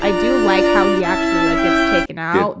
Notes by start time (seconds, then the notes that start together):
0.00 D4 F4 D5 A#5
1.02 C#4 E4 E5 A5
1.56 G5